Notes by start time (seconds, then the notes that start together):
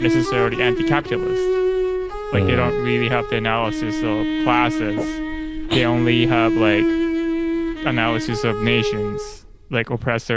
0.00 E4
0.24 G4
0.52 F#4
0.75 E4
1.05 F#4
2.09 G#4
3.62 D#4
5.68 E4
7.75 D#4
8.29 G#4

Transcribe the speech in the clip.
necessarily anti-capitalist. Like mm. they don't really have the analysis of classes. They only have like analysis of nations, like oppressor